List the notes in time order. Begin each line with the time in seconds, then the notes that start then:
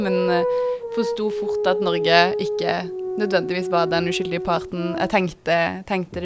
0.00 B4
0.80 A#4
1.19 G#4
2.80 F#4
4.74 E4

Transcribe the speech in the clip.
men eh, forsto fort at Norge ikke nødvendigvis var den uskyldige parten jeg tenkte, tenkte